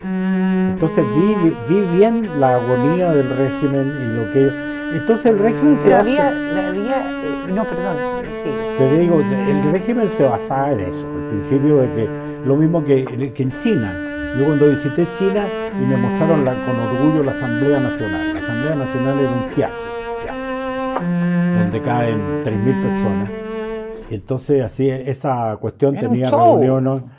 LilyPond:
\new Staff \with { instrumentName = "cello" } { \time 4/4 \tempo 4 = 80 fis4 gis4 ais4 b4 | cis'4 d'2 d4 | d'4 cis'4 b4 a4 | g4 a4 d2~ |
d2 d'2 | ais8 a8 g4 c'4 d'4 | dis'8 d'8 c'4 ais4 c'4 | f4 d4 g4 a4 | }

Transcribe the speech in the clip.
entonces vi, vi, bien la agonía del régimen y lo que ellos... Entonces el régimen se... Pero había... había eh, no, perdón, sigue. Te digo, el régimen se basaba en eso, el principio de que lo mismo que, que en China. Yo cuando visité China y me mostraron la, con orgullo la Asamblea Nacional. La Asamblea Nacional era un teatro, teatro, donde caen 3.000 personas. Y entonces así esa cuestión tenía reuniones,